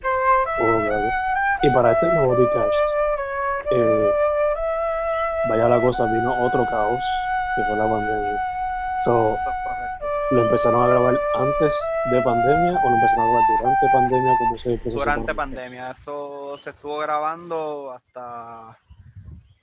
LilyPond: \new Staff \with { instrumentName = "flute" } { \time 4/4 \tempo 4 = 132 c''4 e''4 fis''4 g''8 fis''8 | e''4 d''2 cis''4 | d''2 e''2~ | e''4 fis''2.~ |
fis''1~ | fis''2 d''2~ | d''2 e''4 f''4 | g''4 a''4 g''4 a''4 | }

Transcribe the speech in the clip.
ok, ok. Y para este nuevo Detached, eh, vaya la cosa, vino otro caos, que fue la pandemia. So, Eso es correcto. ¿Lo empezaron a grabar antes de pandemia o lo empezaron a grabar durante pandemia? ¿Cómo se? Durante pandemia, eso se estuvo grabando hasta,